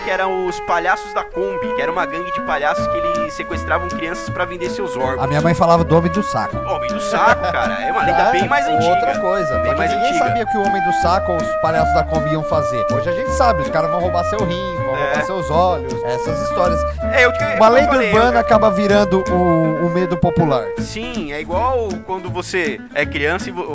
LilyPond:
\new Staff \with { instrumentName = "flute" } { \time 4/4 \tempo 4 = 92 gis'2 b'4 cis''4 | d''4 cis''2 b'4~ | b'4 cis''4 d''2 | g''4 f''4 dis''4 f''4 |
g''4 dis''4 f''8 dis''8 d''4 | c''4 d''8 dis''8 c''2 | ais'4 d''4 e''4 f''8 dis''8 | d''4 c''2 ais'4 | }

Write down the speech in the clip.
que eram os palhaços da Kombi, que era uma gangue de palhaços que eles sequestravam crianças pra vender seus órgãos. a minha mãe falava do homem do saco. Homem do saco, cara, é uma lenda bem mais antiga. Outra coisa. Bem mais ninguém antiga. sabia que o homem do saco ou os palhaços da Kombi iam fazer. Hoje a gente sabe, os caras vão roubar seu rim, vão É. roubar seus olhos, essas histórias. É, eu, eu, Uma lenda falei, urbana eu- acaba virando o, o medo popular. Sim, é igual quando você é criança e